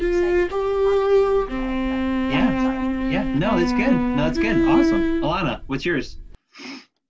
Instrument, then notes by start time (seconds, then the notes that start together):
viola
0.00 F4
0.50 G4
1.47 C4
3.42 B3
4.35 E4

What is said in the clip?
excited to talk to him anyway but yeah, Yeah. sorry Yeah. No, it's good. No, it's good. Awesome. Alana, what's yours?